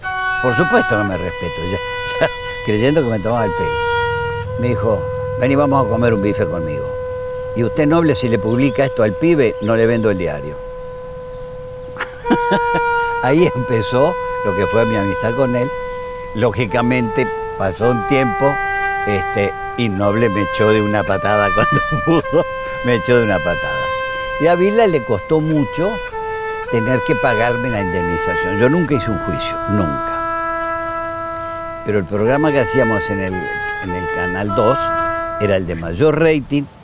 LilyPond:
\new Staff \with { instrumentName = "oboe" } { \time 4/4 \tempo 4 = 54 fis'4 b'2 ais'4 | b'1~ | b'2. ais'4 | b'2. a'4 |
g'2 c''4 d''4 | c''2. b'8 a'8 | b'4 a'4 e'2~ | e'4 a'4 gis'8 a'8 e'4 | }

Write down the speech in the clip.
Por supuesto que me respeto, ya, creyendo que me tomaba el pelo. Me dijo, ven y vamos a comer un bife conmigo. Y usted noble, si le publica esto al pibe, no le vendo el diario. Ahí empezó lo que fue mi amistad con él. Lógicamente pasó un tiempo este, y Noble me echó de una patada cuando pudo, me echó de una patada. Y a Vila le costó mucho tener que pagarme la indemnización. Yo nunca hice un juicio, nunca. Pero el programa que hacíamos en el, en el Canal 2 era el de mayor rating